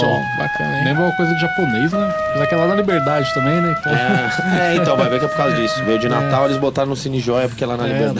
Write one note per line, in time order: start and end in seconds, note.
0.00 0.93 G#5
0.93 1.88 F#5
1.91 2.87 D#5
2.89 3.82 E5
3.82 4.76 F#5
4.76 6.67 D#5